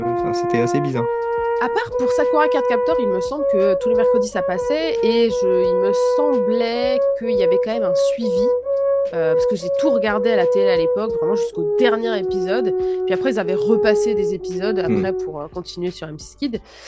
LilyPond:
\new Staff \with { instrumentName = "horn" } { \time 4/4 \tempo 4 = 125 f'2 ais'2 | b'2. cis''4 | b'4 cis''8 b'8 ais'4 b'4~ | b'2 cis''4 b'4 |
cis''4 b'4 cis''4 b'4 | cis''4 b'2 ais'4 | gis'4 fis'2. | gis'2 fis'2 | }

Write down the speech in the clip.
Enfin, c'était assez bizarre. À part pour Sakura Card Captor, il me semble que tous les mercredis ça passait et je, il me semblait qu'il y avait quand même un suivi euh, parce que j'ai tout regardé à la télé à l'époque, vraiment jusqu'au dernier épisode. Puis après, ils avaient repassé des épisodes hmm. après pour euh, continuer sur M6 Kid.